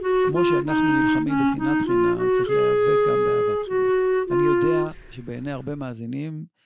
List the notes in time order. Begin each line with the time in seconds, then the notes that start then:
0.00 F#4
0.32 F4
0.64 D#4
1.25 C#4
1.56 D#4
1.85 F4
2.16 F#4
2.45 G#4
3.66 F#4
4.26 F4